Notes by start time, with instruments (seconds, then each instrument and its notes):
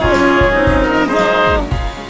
0.00 bassoon C#4, clarinet F4, oboe G#4, flute C#5
0.51 bassoon C4, clarinet D#4, flute D#5
0.81 oboe A#4
1.06 bassoon G#3, clarinet G#4, oboe C5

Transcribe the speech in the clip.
轮廓。